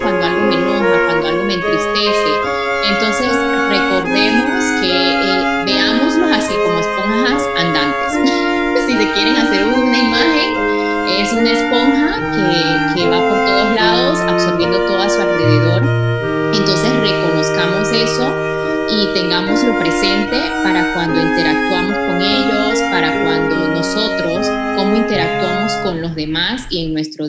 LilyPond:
<<
  \new Staff \with { instrumentName = "violin" } { \time 4/4 \tempo 4 = 74 cis''2 dis''4 f''4 | fis''4 gis''8 fis''8 f''4 dis''4~ | dis''4 f''2 g''4~ | g''4 f''2 g''4 |
f''4 dis''4 d''4. dis''8~ | dis''1 | f''4 fis''4 gis''4 f''4~ | f''4 dis''2 f''4 | }
  \new Staff \with { instrumentName = "trumpet" } { \time 4/4 gis'4 ais'8 cis''4 c''8 cis''4~ | cis''4 gis'2. | c''4 cis''4 ais'2 | c''2 ais'2 |
c''4 a'4 ais'2~ | ais'1~ | ais'2 gis'2 | ais'2 gis'2 | }
  \new Staff \with { instrumentName = "clarinet" } { \time 4/4 f'2 gis'2 | cis'4 dis'4 cis'4 dis'4 | gis'2 f'4 dis'4~ | dis'2 d'4 dis'8 d'8 |
c'4 f'2. | g'1 | f'4 dis'2 cis'4~ | cis'2 c'4 gis4 | }
  \new Staff \with { instrumentName = "tuba" } { \time 4/4 cis'8 c'8 ais4 gis4 cis'4 | ais4 c'4 cis'4 c'4 | gis4 cis'4 d'4 dis'8 d'8 | c'8 ais8 gis4 ais4 dis4 |
a4 f4 ais4 ais,4 | dis2. dis'4 | d'4 dis'4 c'4 cis'8 c'8 | ais8 gis8 fis4 gis4 cis4 | }
>>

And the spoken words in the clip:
cuando algo me enoja, cuando algo me entristece. Entonces, recordemos que eh, veámoslos así como esponjas andantes. si se quieren hacer una imagen, es una esponja que, que va por todos lados, absorbiendo todo a su alrededor. Entonces, reconozcamos eso y tengámoslo presente para cuando interactuamos con ellos, para cuando nosotros, cómo interactuamos con los demás y en nuestro